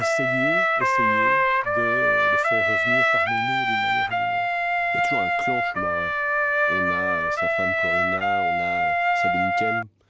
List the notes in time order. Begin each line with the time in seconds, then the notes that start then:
0.00 E5
0.80 C5
1.64 D5
2.44 E5
3.26 G5
4.10 F5
5.75 D5
7.36 E5
8.20 F5